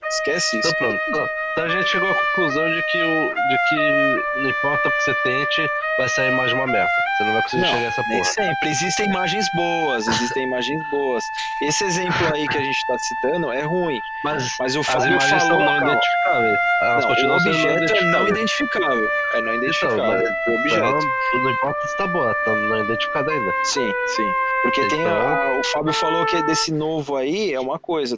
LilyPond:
\new Staff \with { instrumentName = "trumpet" } { \time 4/4 \tempo 4 = 72 dis''2 d''4 dis''4 | f''8 dis''8 d''2 dis''4 | f''8 g''8 gis''4 g''2 | a''1~ |
a''2 g''4 f''4~ | f''4 e''4 d''2 | e''4 c''4 d''2 | c''8 b'8 c''4 b'4 a'4 | }